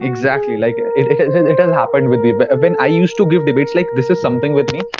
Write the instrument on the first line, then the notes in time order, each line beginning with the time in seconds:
horn
0.00 F#4
0.31 G#4
0.62 A#4
1.24 C5
1.86 A#4
2.47 A4
3.07 A#4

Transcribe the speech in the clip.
exactly. Like it, it, it has happened with me when i used to give debates like this is something with me.